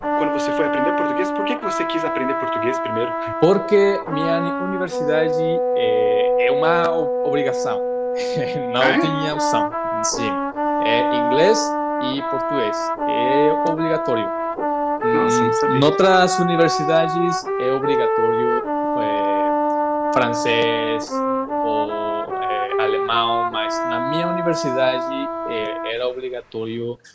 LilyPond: \new Staff \with { instrumentName = "trombone" } { \time 4/4 \tempo 4 = 74 d'2 e'2~ | e'4 cis'4 b2~ | b2. cis'8 d'8 | e'8 cis'8 d'2 e'4 |
d'4 e'4 d'8 a'4 g'8 | fis'4. g'8 a'4 d'4~ | d'2 c'8 d'8 e'8 fis'8 | g'8 f'8 e'2. | }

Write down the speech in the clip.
quando você foi aprender português, por que, que você quis aprender português primeiro? Porque minha universidade é, é uma obrigação, não é? tinha opção. Sim, é inglês e português, é obrigatório. Nossa, não sabia. Em outras universidades é obrigatório é, francês ou é, alemão, mas na minha universidade era obrigatório,